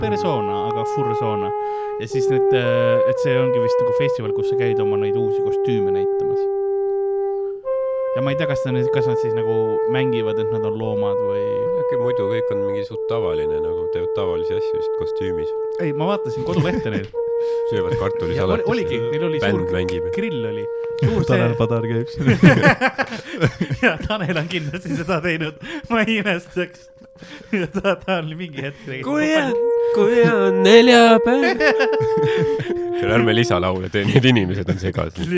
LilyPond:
\new Staff \with { instrumentName = "horn" } { \time 4/4 \tempo 4 = 57 gis'2 g'8 c''8 b'4 | g'2.~ g'16 c''8.~ | c''16 a'2 b'4.~ b'16~ | b'16 a'2.~ a'8.~ |
a'16 ais'2.~ ais'8.~ | ais'4~ ais'16 c''2~ c''8.~ | c''1 | ais'2 a'4 f'4 | }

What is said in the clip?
persona, aga fursona. ja siis need, et see ongi vist nagu festival, kus sa käid oma neid uusi kostüüme näitamas. Ja ma ei tea, kas ta nüüd, kas nad siis nagu mängivad, et nad on loomad või, äkki muidu kõik on mingi suht tavaline nagu teevad tavalisi asju lihtsalt kostüümis, ei, ma vaatasin kodulehte neil söövad kartulisalatit. oligi, neil oli bänd suur mängib. grill oli, suur Tanel see, Padar käib siin. ja Tanel on kindlasti seda teinud, ma ei imestaks. ta, ta oli mingi hetk. kui hea, kui on neljapäev. ärme lisalaule tee, need inimesed on segased.